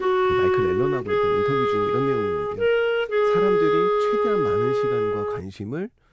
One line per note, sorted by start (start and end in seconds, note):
0.00 1.03 F#4
1.05 2.57 G#4
2.57 3.08 A#4
3.08 5.41 G#4